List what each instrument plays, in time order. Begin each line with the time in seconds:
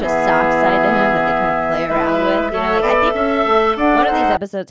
0.00 bassoon E3, clarinet B3, oboe G#4, flute E5
1.89 bassoon G#3, clarinet E4, oboe B4
2.49 bassoon A3, clarinet A4, oboe C#5
2.81 bassoon B3, oboe D5
3.14 bassoon C#4, oboe E5
3.45 bassoon A3
3.76 bassoon D4, oboe D5, flute F#5
4.06 bassoon D#4, oboe C5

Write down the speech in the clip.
a soft side to him that they kind of play around with. You know, like I think one of these episodes